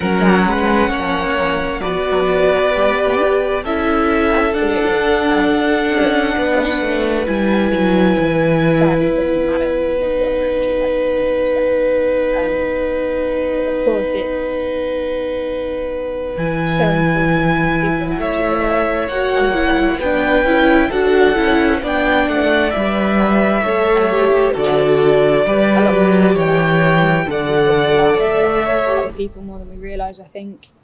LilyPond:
<<
  \new Staff \with { instrumentName = "violin" } { \time 4/4 \tempo 4 = 66 fis''2 d''2 | e''4 fis''2. | gis''2 fis''2~ | fis''1~ |
fis''2 gis''2 | e''4 fis''4 g''4 fis''4 | g''8 fis''8 e''2 d''4~ | d''4 g''4 fis''4 e''4 | }
  \new Staff \with { instrumentName = "violin" } { \time 4/4 ais'8 b'8 cis''4 b'2 | a'2. b'4~ | b'1~ | b'1~ |
b'1 | cis''2 b'4 a'4 | d''2 cis''4 a'4 | b'4 cis''4 d''4. cis''8 | }
  \new Staff \with { instrumentName = "viola" } { \time 4/4 cis'2 fis'4 g'4 | e'4 d'2. | e'2. dis'4~ | dis'1~ |
dis'2 e'2~ | e'4 fis'8 e'8 d'8 e'8 fis'8 e'8 | d'4 b'4 a'8 g'8 fis'4 | g'2 a'4.~ a'16 g'16 | }
  \new Staff \with { instrumentName = "cello" } { \time 4/4 fis8 gis8 ais4 b2 | cis'4 d'4. cis'8 b8 a8 | g8 fis8 e4 b2~ | b1~ |
b2 e2 | a4 ais4 b8 cis'8 d'8 cis'8 | b8 a8 g4 a4 d4 | g8 fis8 e4 d4 a4 | }
>>